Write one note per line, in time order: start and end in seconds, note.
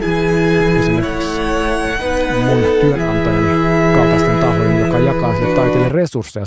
0.00 1.02 E3
0.00 1.97 E4
0.00 1.00 G#4
0.00 1.00 G#5
1.00 1.99 A3
1.00 1.98 C#5
1.00 2.99 F#5
1.98 2.95 B3
1.98 2.94 D#4
1.98 2.47 B4
2.47 2.94 A4
2.94 5.90 E3
2.94 5.40 E4
2.94 5.40 G#4
2.94 4.91 E5
4.91 5.90 B4
5.40 5.89 D4
5.40 5.91 F#4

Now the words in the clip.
esimerkiksi mun työnantajani kaltaisten tahojen, joka jakaa sille taiteelle resursseja.